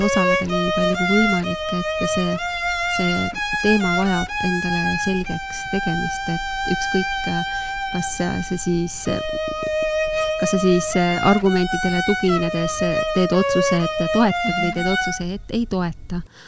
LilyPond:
\new Staff \with { instrumentName = "violin" } { \time 4/4 \tempo 4 = 126 cis''4 dis''4 f''4 dis''4~ | dis''4 f''2 gis''4 | f''8 fis''8 gis''2 g''4~ | g''1~ |
g''2. dis''4~ | dis''2. f''4 | fis''4.~ fis''16 e''16 dis''2 | cis''4 dis''4 f''4 fis''4 | }